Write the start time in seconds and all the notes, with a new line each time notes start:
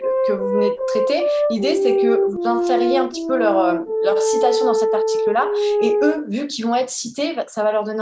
0.00 C5
0.38 B4
0.77 C5
1.17 D5
1.58 G4
2.32 F4
3.12 E4
3.86 A4
5.37 G#4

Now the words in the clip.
que, vous venez de traiter. L'idée, c'est que vous insériez un petit peu leur, euh, citation dans cet article-là, et eux, vu qu'ils vont être cités, ça va leur donner